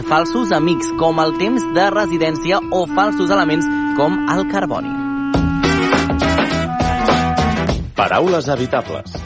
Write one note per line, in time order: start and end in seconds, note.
0.00 2.85 E4
2.85 4.76 D4
4.77 6.62 C#4
6.62 7.58 B3